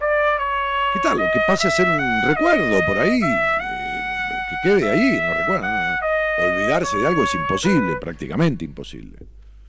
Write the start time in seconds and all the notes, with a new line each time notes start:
0.00 D5
0.38 C#5
1.17 D#5
1.59 E5
1.98 F#5
2.36 D#5
3.21 E5
3.59 F#5
4.81 E5
5.62 F#5
6.01 D#5
6.82 C#5
7.63 B4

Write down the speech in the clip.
Quitarlo, que pase a ser un recuerdo por ahí, eh, que quede ahí en los recuerdos. Olvidarse de algo es imposible, prácticamente imposible.